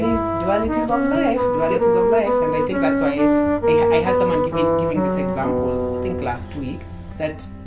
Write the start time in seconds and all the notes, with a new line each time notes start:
0.00 E4
0.67 D#4
0.88 C#4
1.35 B3
1.78 A#3
2.24 B3
2.70 C#4
3.16 D4
3.61 A#3
4.03 B3
4.51 E3
4.94 F#3
5.39 B2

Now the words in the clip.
mean, dualities of life, dualities of life, and I think that's why I, I had someone giving giving this example. I think last week that